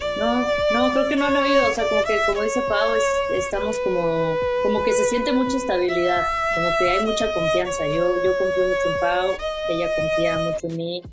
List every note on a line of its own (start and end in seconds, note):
0.00 1.17 D5
1.17 1.75 C#5
1.79 2.05 D5
2.05 2.34 E5
2.34 3.52 C#5
3.53 5.88 B4
5.88 7.05 E5
7.05 7.64 D#5
7.64 9.39 C#5
9.39 10.56 D#5